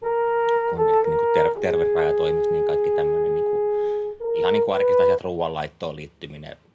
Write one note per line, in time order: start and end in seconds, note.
0.01 0.77 A#4
0.77 1.03 A4
1.03 1.55 A#4
1.56 4.16 G#4
4.20 4.69 A#4
4.69 5.19 B4